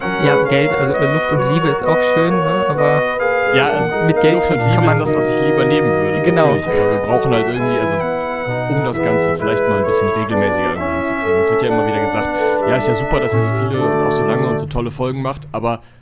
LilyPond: <<
  \new Staff \with { instrumentName = "trumpet" } { \time 4/4 \tempo 4 = 131 fis''4 f''4 dis''4 cis''4 | dis''4 cis''4 dis''4 f''4 | fis''4 f''2 dis''4~ | dis''1 |
e''8 gis''4 fis''2 e''8~ | e''8 b'4 cis''4 d''4 e''8~ | e''4. fis''2 e''8~ | e''2 d''2 | }
  \new Staff \with { instrumentName = "horn" } { \time 4/4 ais'8 b'8 cis''4. b'4 ais'8 | b'4 cis''4 b'2 | ais'2~ ais'8 gis'8 fis'4~ | fis'4. g'4 gis'4 a'8~ |
a'8 b'2~ b'8 a'8 gis'8~ | gis'8 b'4. a'8 gis'8 fis'8 e'8~ | e'8 a'2 b'4. | a'4. g'8 fis'2 | }
  \new Staff \with { instrumentName = "trombone" } { \time 4/4 cis'4. fis'2~ fis'8~ | fis'2. gis'4 | d'8 dis'4. d'4 ais4~ | ais2~ ais8 b4 fis'8~ |
fis'8 e'2 dis'4 b8~ | b8 e'2 d'4 cis'8~ | cis'4. d'2~ d'8~ | d'4 cis'4 a2 | }
  \new Staff \with { instrumentName = "tuba" } { \time 4/4 fis8 gis8 ais4 b4 fis4 | b4 ais4 b4 ais8 gis8 | ais8 gis8 ais4 ais,4 dis4~ | dis2~ dis8 gis4 fis8~ |
fis8 gis8 e8 b4 b,4 e8~ | e8 gis4 a4 b4 cis'8~ | cis'8 a4 d'8 cis'8 b8 a8 g8 | a4 a,4 d2 | }
>>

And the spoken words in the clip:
Ja, Geld, also äh, Luft und Liebe ist auch schön, ne? aber ja, also mit Geld Luft und Liebe kann man, ist das, was ich lieber nehmen würde, genau. natürlich. Aber wir brauchen halt irgendwie, also um das Ganze vielleicht mal ein bisschen regelmäßiger irgendwo hinzukriegen. Es wird ja immer wieder gesagt, ja, ist ja super, dass ihr so viele und auch so lange und so tolle Folgen macht, aber